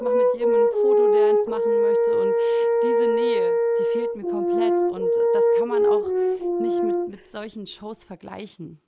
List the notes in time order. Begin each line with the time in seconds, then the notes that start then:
0.00 B4
0.39 A#4
0.72 G#4
1.47 A#4
4.22 F4
4.96 A#4
5.68 G#4
6.03 F#4
6.39 F4